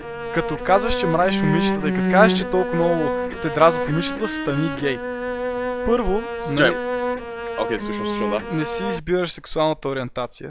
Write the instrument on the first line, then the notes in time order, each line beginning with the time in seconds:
cello
0.00 A#3
0.58 B3
1.22 G3
1.79 F#3
2.41 B3
3.33 A#3
3.58 B3
3.90 C#4
4.20 D#4
4.49 C#4
4.80 B3
5.97 A#3
6.61 B3
7.18 A#3
7.79 G#3
8.40 A#3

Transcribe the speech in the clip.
Като казваш, че мразиш момичетата и като кажеш, че толкова много те дразнат момичетата, стани гей. Първо, нали. Окей, слушам, слушам, да. не си избираш сексуалната ориентация.